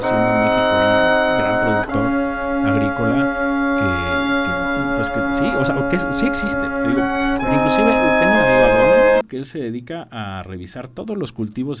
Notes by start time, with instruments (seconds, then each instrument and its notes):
0.00 bassoon C4, trombone D#4, violin G#4, oboe F#5
1.86 bassoon C#4, trombone C#4, oboe F5
4.62 bassoon C#3
6.49 bassoon C#4
6.95 oboe F#5
7.39 bassoon C4, trombone D#4, oboe G#5
8.33 bassoon G#3, violin C5